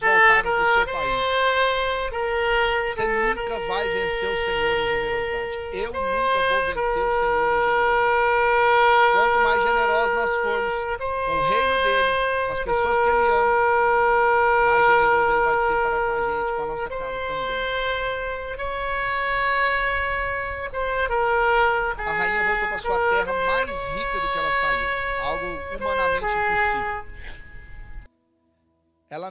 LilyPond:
\new Staff \with { instrumentName = "oboe" } { \time 4/4 \tempo 4 = 71 a'8 ais'8 c''4. ais'4 a'8 | ais'2. c''4 | ais'1~ | ais'4 c''2 ais'4~ |
ais'1 | c''2 cis''2~ | cis''8 c''8 ais'4 gis'4 ais'8 c''8 | cis''2~ cis''8 c''8 gis'4 | }